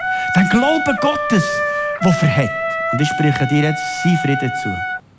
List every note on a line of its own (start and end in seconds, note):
0.00 0.97 F#5
0.97 1.97 D5
1.99 2.98 E5
2.98 4.98 F#5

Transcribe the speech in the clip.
den Glauben Gottes, der verhält. Und ich spreche dir jetzt sein Frieden zu.